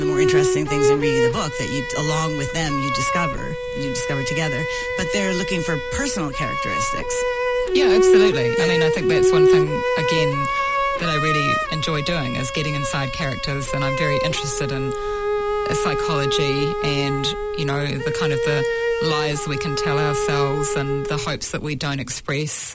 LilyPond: \new Staff \with { instrumentName = "viola" } { \time 4/4 \tempo 4 = 90 fis'4 gis'8 ais'8 b'2 | cis''4 b'2.~ | b'4. cis''4 b'4 fis'8~ | fis'8 ais'4 fis'4 b'4 cis''8~ |
cis''8 dis''4 cis''2~ cis''8~ | cis''8 c''4 gis'2~ gis'8~ | gis'2. ais'4~ | ais'4 gis'2. | }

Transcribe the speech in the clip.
the more interesting things in reading the book that you, along with them, you discover, you discover together. But they're looking for personal characteristics. Yeah, absolutely. Yeah. I mean, I think that's one thing, again, that I really enjoy doing is getting inside characters, and I'm very interested in psychology and you know the kind of the lies we can tell ourselves and the hopes that we don't express